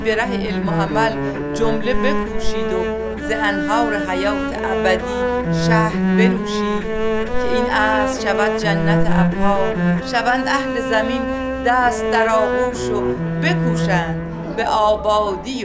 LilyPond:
\new Staff \with { instrumentName = "cello" } { \time 4/4 \tempo 4 = 132 a8 g8 fis8 e8 d8 cis8 d4 | gis4 a2 d'4~ | d'4 cis'4 a4 b4 | e4 fis4 gis4 a4 |
b4 c'4 a4 e4 | f8 g8 a8 f8 c'2~ | c'2 a4 b4 | b,4 e2. | }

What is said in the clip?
به ره علم و عمل جمله بکوشید و ز انهار حیات ابدی شهد بنوشید. که این عرض شود جنت ابها شوند اهل زمین دست در آغوش و بکوشند به آبادی